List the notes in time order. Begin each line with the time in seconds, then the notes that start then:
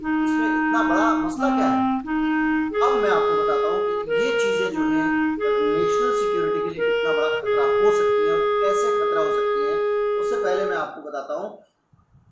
0.00 D#4
1.35 C4
2.03 D#4
2.71 G#4
4.06 A#4
4.71 D#4
5.37 G#4
6.77 A#4
7.42 G#4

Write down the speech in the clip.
इसमें इतना बड़ा मसला क्या है? अब मैं आपको बताता हूँ कि ये चीज़ें जो हैं नेशनल सिक्योरिटी के लिए कितना बड़ा खतरा हो सकती हैं और कैसे खतरा हो सकती हैं, उससे पहले मैं आपको बताता हूँ